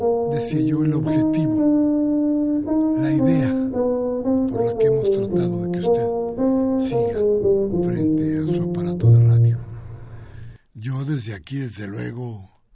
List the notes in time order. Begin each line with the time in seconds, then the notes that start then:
0.00 A#3
0.50 D#3
1.05 D#4
1.56 D4
2.66 D#4
3.18 C4
3.73 B3
4.24 C4
4.54 A#3
4.75 A3
5.02 G3
5.31 F3
5.83 A#3
6.37 C4
6.91 A#3
7.13 G#3
7.42 G3
7.72 F3
7.95 D#3
8.46 F3
9.01 A#2